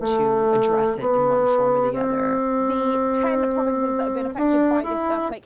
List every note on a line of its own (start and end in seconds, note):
0.00 0.97 A3
1.00 1.92 B3
1.92 4.34 C4
4.37 4.83 D4
4.83 5.32 E4